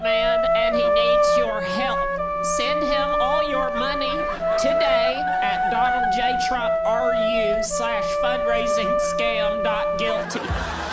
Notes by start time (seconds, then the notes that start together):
0.00 E5
0.71 D5
1.45 C#5
2.17 D5
4.38 E5
5.11 F#5
6.58 E5
7.69 D5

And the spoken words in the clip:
man and he needs your help. Send him all your money today at Donald J. Trump RU slash fundraising scam dot guilty.